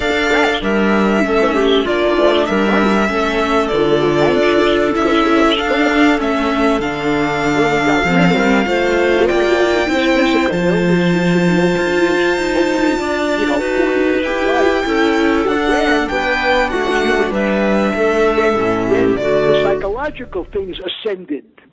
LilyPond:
<<
  \new Staff \with { instrumentName = "violin" } { \time 4/4 \tempo 4 = 97 f''4 e''2 d''4 | e''2 d''2 | e''4 f''4 e''4 f''4~ | f''2. g''4~ |
g''4 a''2.~ | a''2. g''4~ | g''4 fis''4 g''4 fis''4 | e''2. d''4 | }
  \new Staff \with { instrumentName = "clarinet" } { \time 4/4 d''4 ais'4 a'8 g'8 f'4 | ais'4 a'2.~ | a'1~ | a'4. ais'8 c''4 d''4 |
c''1~ | c''4 d''4 b'2 | a'2 b'4 fis'4 | b'4 a'4. g'8 fis'4 | }
  \new Staff \with { instrumentName = "viola" } { \time 4/4 a'4 d'4 cis'4 d'4~ | d'4 cis'4 f'2 | e'4 d'4 cis'4 d'4~ | d'4 c'4 f'2 |
e'4 f'2.~ | f'2 fis'4 g'4 | e'4 d'2.~ | d'2 cis'4 a4 | }
  \new Staff \with { instrumentName = "cello" } { \time 4/4 d'4 g4 a4 ais8 a8 | g4 a4 d4 d'4 | cis'4 d'4 a4 d4~ | d4 f8 g8 a4 ais4 |
c'4 f2 f'4 | dis'4 d'4 dis'4 e'4 | cis'4 d'4 b4 a4 | g4 a4 a,4 d4 | }
>>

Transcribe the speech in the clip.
depressed because you lost some money or a little anxious because of a storm. When we got rid of worry over these physical illnesses in the opening years, opening, you know, 40 years of life, well, then we, because humans then then the psychological things ascended